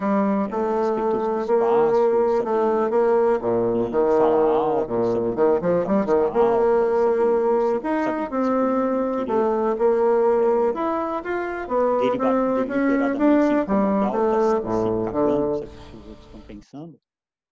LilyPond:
\new Staff \with { instrumentName = "bassoon" } { \time 4/4 \tempo 4 = 123 g4 a2 ais4~ | ais4 a4 ais4 ais,4 | dis2 ais,4 dis8 f8 | g8 dis8 ais2. |
dis'4 c'2 a4 | ais2 e'4 f'4 | b4 c'4 cis'4 d'4 | g4 a4 a,4 d4 | }